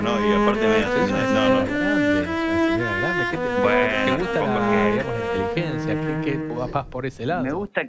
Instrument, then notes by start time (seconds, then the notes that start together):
cello
0.00 G#3
0.55 A3
0.83 B3
1.09 C4
1.69 D4
2.25 E4
2.79 F4
3.34 B3
3.91 C4
4.20 A#3
4.44 G#3
5.01 A#3
5.55 D#3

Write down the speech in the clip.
no, y aparte me Es una señora grande, es una señora grande. ¿Qué te, gusta la, digamos, la inteligencia? ¿Qué, ¿Qué, vas por ese lado? Me gusta